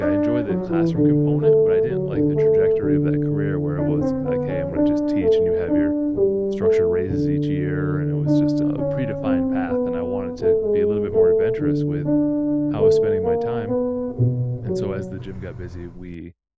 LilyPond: \new Staff \with { instrumentName = "tuba" } { \time 4/4 \tempo 4 = 127 d'4 fis8 e8 d4 a4 | fis8 d8 a4 d2 | d'16 d16 c'8 b8 cis'8 d'4 a4 | d'4 g4 a4 d4~ |
d4. d'4 cis'4 c'8~ | c'8 b4. a8 gis4 a8~ | a8 d4 d'4. a4 | ais4 b4 b,4 fis4 | }